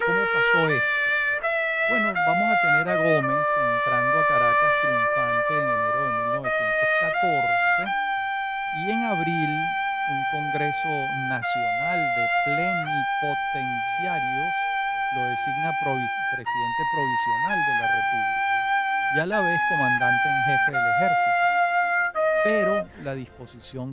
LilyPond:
\new Staff \with { instrumentName = "trumpet" } { \time 4/4 \tempo 4 = 84 ais'4 d''4 e''4 f''4 | dis''8 d''2.~ d''8~ | d''4 dis''4 f''4 g''4~ | g''1 |
f''2 g''2~ | g''2. ais''4~ | ais''8 gis''8 g''2 gis''4 | g''4 f''2 dis''4 | }